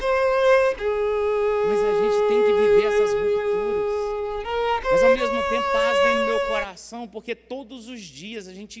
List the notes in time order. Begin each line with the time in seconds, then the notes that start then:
0.00 C5
0.78 G#4
4.44 A#4
4.83 C5
5.18 C#5